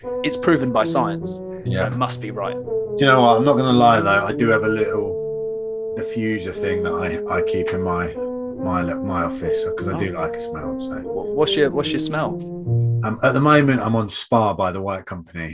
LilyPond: \new Staff \with { instrumentName = "tuba" } { \time 4/4 \tempo 4 = 147 b2 e4 fis4 | b,2 b8 a8 gis4 | a4 d8 e8 fis8 d8 a4~ | a1 |
gis2 a2 | b4 c'2 a4 | f4 ais4 c'4 ais8 gis8 | g8 f8 dis4 f4 ais,4 | }